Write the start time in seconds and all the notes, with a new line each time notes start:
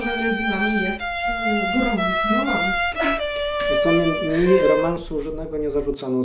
0.00 G5
0.99 F5
1.97 E5
2.45 F5
2.95 E5
3.18 D5
4.45 C5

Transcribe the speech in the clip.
że między nami jest e, gorący romans. Wiesz co, mi, mi romansu żadnego nie zarzucano